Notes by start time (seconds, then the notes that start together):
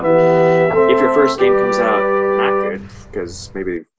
0.00 E3 B3 G4 E5
0.71 A3 C4 A4
1.37 G3 G4 B4 D5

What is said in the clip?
um, if your first game comes out not good, because maybe,